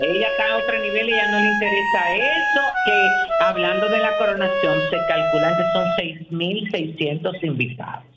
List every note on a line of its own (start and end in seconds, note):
0.00 1.08 C#5
1.09 1.63 G#5
1.63 2.17 A#5
2.18 2.73 G#5
2.73 3.27 F#5
3.28 3.53 E5
3.53 4.35 D#5
4.37 4.91 C#5
4.91 6.00 E5